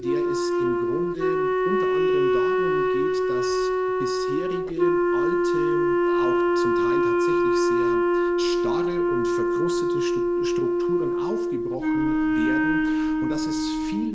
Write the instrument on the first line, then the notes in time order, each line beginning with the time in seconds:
clarinet
0.00 F4
1.17 F#4
4.76 F4
11.79 D#4